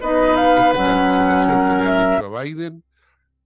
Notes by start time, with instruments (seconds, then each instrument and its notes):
0.00 bassoon B3, clarinet D#4, oboe B4, flute D#5
0.36 flute F5
0.73 bassoon F#3, clarinet C#4, flute F#5
1.47 oboe A#4
1.84 flute E5